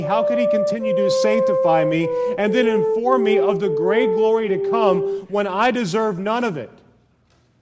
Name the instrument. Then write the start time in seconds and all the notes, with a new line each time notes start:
horn
0.00 D5
0.79 C5
1.99 B4
2.43 A4
3.04 G4
3.61 A4
4.43 G4